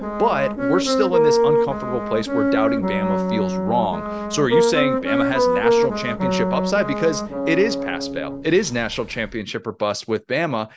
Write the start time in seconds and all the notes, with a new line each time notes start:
0.00 G#3
0.56 C#4
0.84 C4
1.10 A#3
1.68 G#3
2.25 C#4
2.81 F#3
3.90 G#3
4.50 A#3
4.72 C4
5.04 C#4
5.33 B3
5.62 A#3
5.88 G#3
6.18 F#3
6.74 G#3
7.28 C#3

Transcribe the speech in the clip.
But we're still in this uncomfortable place where doubting Bama feels wrong. So are you saying Bama has national championship upside? Because it is pass fail. It is national championship or bust with Bama.